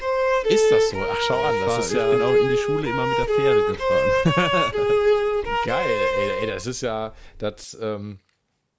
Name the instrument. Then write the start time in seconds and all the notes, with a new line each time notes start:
violin
0.00 C5
0.44 A4
0.94 A#4
1.87 G#4
2.84 A#4
3.27 G#4
3.79 C5
4.25 C#5
4.72 G#4
5.44 A#4
5.68 C5